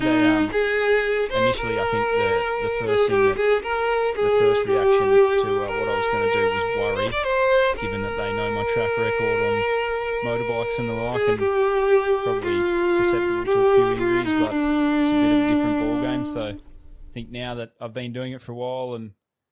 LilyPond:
\new Staff \with { instrumentName = "violin" } { \time 4/4 \tempo 4 = 116 dis'4 gis'4. c''8 ais'4~ | ais'4. gis'8 g'8 gis'8 ais'4 | gis'4 g'2 ais'4~ | ais'4. c''16 d''16 c''4 ais'4~ |
ais'1~ | ais'4. gis'8 g'2 | f'2 g'4 f'8 dis'8 | d'1 | }